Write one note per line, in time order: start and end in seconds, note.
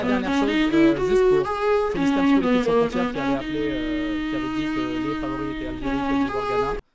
0.01 0.25 B3
0.25 0.47 C#4
0.47 0.71 D#4
0.71 0.95 E4
0.97 1.45 F#4
1.45 1.93 G#4
1.96 2.41 C#4
2.41 2.65 B3
2.65 2.89 A#3
2.91 3.14 B3
3.14 3.38 C#4
3.40 5.82 D#4
5.82 6.28 C#4
6.28 6.77 G#4